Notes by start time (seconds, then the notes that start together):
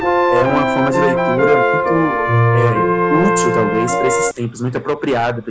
0.00 F4 C5 A5
0.44 C4 E4 G5
0.92 F3 F4 A5
1.15 E4 G5
1.36 A3 F4 F5
1.84 A#3 D5
2.04 A#4
2.16 A4
2.27 A#2 A#4
2.74 F3 A4 C5
3.87 C#4 A#4 F5